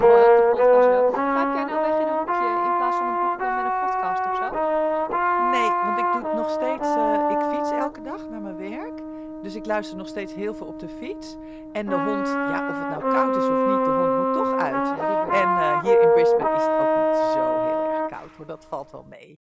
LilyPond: \new Staff \with { instrumentName = "trombone" } { \time 4/4 \tempo 4 = 106 ais4 b4 cis'4 dis'4 | f'2 fis'2 | dis'4 f'2 dis'4 | d'2 dis'2~ |
dis'1~ | dis'4 cis'2 c'4~ | c'2 cis'8 dis'8 f'4 | ais4 dis'2. | }